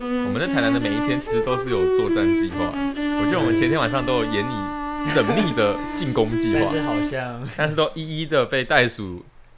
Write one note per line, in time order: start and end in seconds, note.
0.00 0.41 B3
0.44 0.80 C#4
0.80 1.22 D4
1.26 1.47 A4
1.48 1.66 G4
1.66 2.07 F#4
2.07 2.49 E4
2.53 2.72 D4
2.72 2.93 C#4
2.96 3.36 D4
3.36 3.78 E4
3.80 6.31 D4
6.31 6.68 E4
6.68 7.10 D4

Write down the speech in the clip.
我们在台南的每一天其实都是有作战计划的。我记得我们前天晚上都有演你缜密的进攻计划 但，是好像，但是都一一的被袋鼠